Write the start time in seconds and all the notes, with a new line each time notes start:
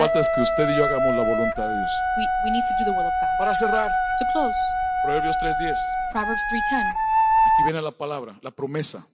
0.00 E5
1.54 F#5
6.14 G#5
6.93 A5